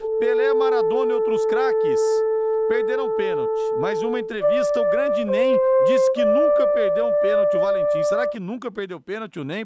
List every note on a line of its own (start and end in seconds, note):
0.00 4.40 A4
4.40 5.28 D5
5.28 6.16 C5
6.16 8.35 D5